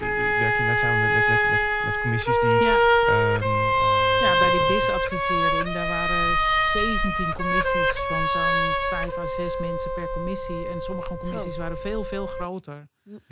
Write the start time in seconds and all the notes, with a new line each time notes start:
0.00 G#4
2.25 A#4
3.41 C5
5.09 C#5
5.64 D#5
7.38 C#5
7.64 C5
7.95 C#5
9.07 C5